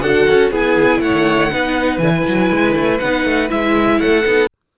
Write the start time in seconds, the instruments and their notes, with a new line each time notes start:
0.00 cello D4, viola F#4, violin A4 F#5
0.28 cello C#4
0.51 cello B3, viola E4, violin G#4 G#5
0.99 cello A3, violin C#5 F#5
1.50 cello B3, viola D#4, violin B4
1.97 cello E3, viola E4, violin G#5
2.27 cello F#3
2.50 cello G#3
2.74 cello A3
2.98 cello B3, viola D#4, violin F#5
3.24 cello A3
3.48 cello G#3, viola E4, violin E5
3.99 cello A3, violin A4 F#5
4.25 cello B3, viola D#4